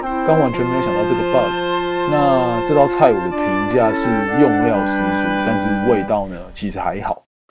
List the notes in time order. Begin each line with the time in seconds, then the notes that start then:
0.00 C4 E4 C5 G5
0.51 F3 F4 A5
2.84 F4
3.30 D4 D5
3.77 C#4 E4 A4
4.02 G5
4.22 D4 F#5
4.72 G3 B4 G5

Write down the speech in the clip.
刚完全没有想到这个 bug。那这道菜我的评价是用料十足，但是味道呢其实还好，